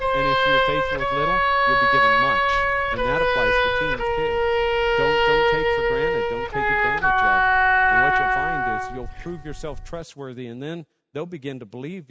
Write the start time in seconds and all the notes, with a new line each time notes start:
0.00 C5
0.99 C#5
2.96 B4
3.99 A#4
6.52 G#4
7.01 F#4